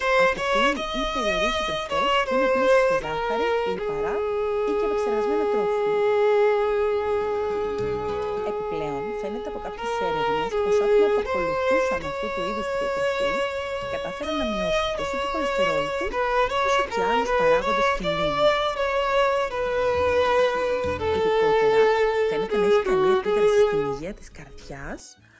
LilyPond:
\new Staff \with { instrumentName = "violin" } { \time 4/4 \tempo 4 = 80 c''8 cis''8 dis''4. cis''8 c''4 | ais'4 gis'2.~ | gis'1~ | gis'4 ais'4 gis'4 c''4 |
cis''2. dis''4 | cis''4. b'8 cis''8 ais'8 b'8 cis''8 | d''4 cis''4 b'2 | a'2 gis'8 fis'8 gis'4 | }